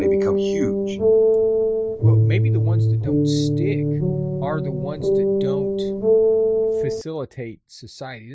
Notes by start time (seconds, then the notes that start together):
0.00 G3
0.98 A3
2.01 A2
3.04 D3
4.00 F#3
5.02 G3
6.01 A3